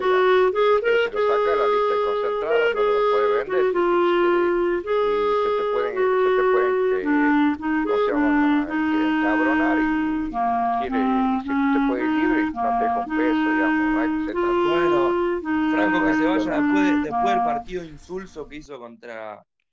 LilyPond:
\new Staff \with { instrumentName = "clarinet" } { \time 4/4 \tempo 4 = 109 fis'4 gis'8 ais'8 gis'2~ | gis'8 ais'8 gis'4~ gis'16 fis'8 f'4~ f'16~ | f'8. gis'2 fis'4~ fis'16~ | fis'8. d'4 dis'8 gis'8 d'4 dis'16~ |
dis'2~ dis'8. ais4 c'16~ | c'8. cis'4 dis'4 ais4 dis'16~ | dis'2 f'2 | dis'2 d'4 ais4 | }